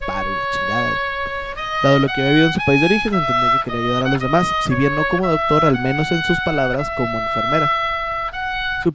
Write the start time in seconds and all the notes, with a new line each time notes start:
0.00 C#5
1.56 D#5
2.07 F#5
2.58 G#5
3.12 E5
3.68 D#5
4.04 F#5
4.20 D#5
4.69 C#5
5.22 E5
5.73 F#5
6.78 E5
8.32 F#5